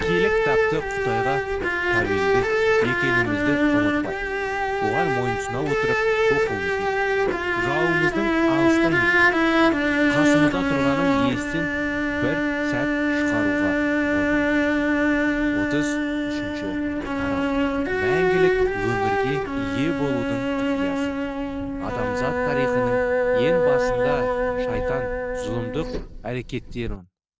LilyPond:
\new Staff \with { instrumentName = "cello" } { \time 4/4 \tempo 4 = 74 a'4 g'4 f'8 g'8 a'8 f'8 | d'4 g'2 a'4 | g'4 f'4 e'4 f'8 e'8 | d'4 cis'4 d'2~ |
d'1~ | d'4 cis'4 fis'4 g'4 | cis'2. b4~ | b1 | }